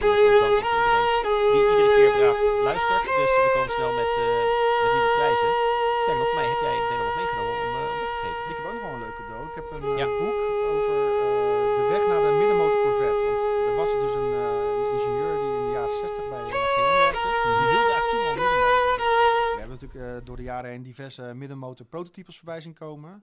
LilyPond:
\new Staff \with { instrumentName = "violin" } { \time 4/4 \tempo 4 = 98 gis'4 ais'4 gis'2~ | gis'8 ais'8 c''4 ais'2~ | ais'1~ | ais'1 |
gis'1~ | gis'1~ | gis'2. cis''4 | ais'2 b'4 ais'4 | }